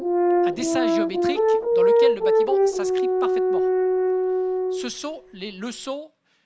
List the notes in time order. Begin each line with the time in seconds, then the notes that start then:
0.00 F4
0.57 E4
1.12 F4
1.35 A4
1.63 A#4
2.19 A4
2.47 G4
2.72 F#4